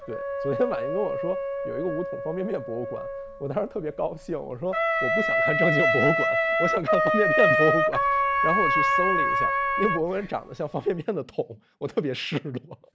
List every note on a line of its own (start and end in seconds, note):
0.00 4.72 C#5
4.72 6.82 E5
6.87 7.92 D#5
7.93 10.03 C#5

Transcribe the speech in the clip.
对，昨天晚上跟我说有一个五桶方便面博物馆，我当时特别高兴。我说我不想看正经博物馆，我想看方便面博物馆。然后我去搜了一下，那个博物馆长得像方便面的桶，我特别失落。